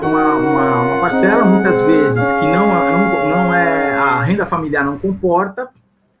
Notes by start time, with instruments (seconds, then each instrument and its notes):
0.00 tuba D#4, trombone F#4, horn A#4, trumpet F#5
0.54 tuba C#4, trombone F4
1.06 tuba C4, trombone D#4, horn G#4
1.60 tuba G#3, trombone C4
2.15 trombone C#4, tuba C#4, trumpet F5